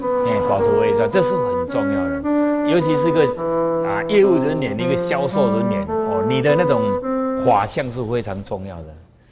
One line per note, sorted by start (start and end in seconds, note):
0.00 0.56 B3
0.57 1.10 A#3
1.10 1.66 B3
1.66 2.22 C#4
2.22 2.78 D4
2.78 3.34 B3
3.35 4.20 E3
4.20 4.76 C3
4.77 5.31 F3
5.31 5.86 G3
5.86 6.42 A3
6.46 7.01 B3
7.01 7.57 C4